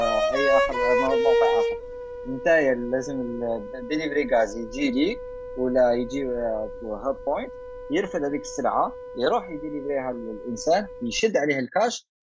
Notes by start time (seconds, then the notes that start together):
0.00 D#5
0.34 C#5
0.73 B4
1.08 A#4
1.79 B4